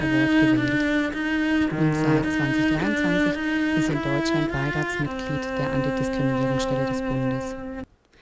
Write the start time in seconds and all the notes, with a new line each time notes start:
0.00 D#4
0.56 D4
1.13 D#4
1.71 D#3
2.23 D#4
2.82 D4
3.34 D#4
3.93 E4
4.49 F4
5.05 C4